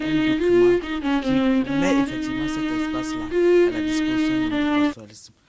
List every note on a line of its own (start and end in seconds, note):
0.00 0.39 D#4
0.39 0.80 F4
0.82 1.02 D#4
1.02 1.22 C#4
1.22 1.63 C4
1.66 2.07 C#4
2.07 3.30 D#4
3.31 3.70 F4
3.70 4.51 D#4
4.51 4.92 D4